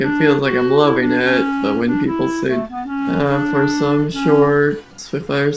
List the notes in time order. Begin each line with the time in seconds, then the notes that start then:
0.00 D4
0.43 F#4
0.82 E4
1.00 D4
1.21 C#4
1.84 D4
2.05 E4
2.46 A3
2.69 B3
2.84 C#4
3.28 D4
4.10 C#4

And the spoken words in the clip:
it feels like I'm loving it. But when people say uh, for some shorts with I've